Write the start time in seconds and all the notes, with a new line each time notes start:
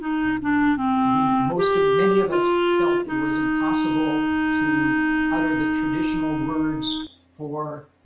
0.00 D#4
0.41 D4
0.77 C4
1.56 G4
2.29 F4
3.05 D#4